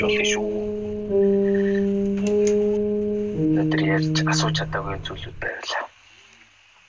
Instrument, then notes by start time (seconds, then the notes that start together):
tuba
0.00 G#3
1.09 G3
2.21 G#3
3.34 D#3